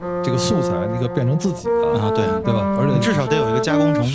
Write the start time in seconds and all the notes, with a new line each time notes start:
0.00 F3
1.63 A#3
1.99 A3
2.43 G3
3.24 A3
3.66 D4